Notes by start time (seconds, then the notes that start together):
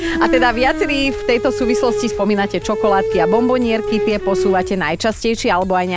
0.00 E4
0.51 D#4
1.04 G#4
2.61 A4
3.66 G#4
4.19 F#4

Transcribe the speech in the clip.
A teda viacerí v tejto súvislosti spomínate čokoládky a bombonierky, tie posúvate najčastejšie alebo aj